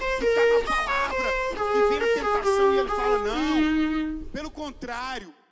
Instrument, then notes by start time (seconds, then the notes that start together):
viola
0.00 C5
0.21 A#4
0.66 D#5
0.87 C#5
1.10 C5
1.56 G#4
2.00 A#4
2.22 G#4
2.42 G4
2.87 G#4
3.33 D#4